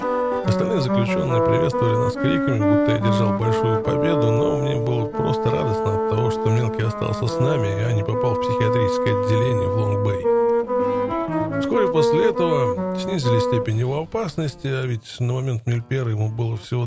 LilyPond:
\new Staff \with { instrumentName = "bassoon" } { \time 4/4 \tempo 4 = 141 b4 fis4 g8 fis8 e4 | b4 cis'4 d'4 g4 | a4 d2. | a1 |
gis4 e2 b4~ | b1 | ais4 b4 e'8 dis'8 cis'8 b8 | ais4 b4 fis4 b4 | }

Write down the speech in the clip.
Остальные заключенные приветствовали нас криками, будто я держал большую победу, но мне было просто радостно от того, что мелкий остался с нами, я не попал в психиатрическое отделение в Лонг-Бэй. Вскоре после этого снизили степень его опасности, а ведь на момент Мельпера ему было всего